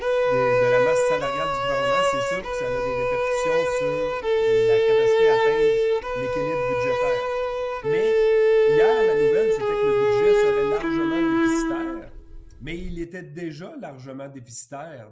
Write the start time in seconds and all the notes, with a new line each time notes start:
0.00 B4
1.20 C#5
2.43 B4
4.22 A4
6.02 B4
7.82 A4
9.60 G#4
10.82 E4